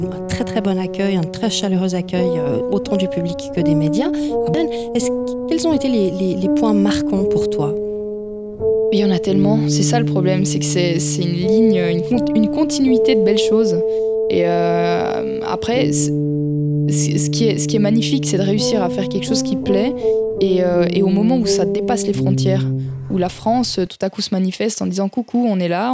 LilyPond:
\new Staff \with { instrumentName = "tuba" } { \time 4/4 \tempo 4 = 84 fis2. b4 | cis'4 d'4 ais4 b4 | cis'4 d'4 gis2 | a4 d2. |
a4 d'4 a2~ | a2 d2~ | d2 b4 c'8 b8 | a8 g8 f4 g4 c4 | }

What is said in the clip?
très très bon accueil, un très chaleureux accueil, euh, autant du public que des médias. Est-ce quels ont été les points marquants pour toi? Il y en a tellement. C'est ça le problème, c'est que c'est, une ligne, une, une continuité de belles choses. Et euh, après, ce qui, est, ce qui est magnifique, c'est de réussir à faire quelque chose qui plaît. Et, euh, et au moment où ça dépasse les frontières, où la France euh, tout à coup se manifeste en disant coucou, on est là,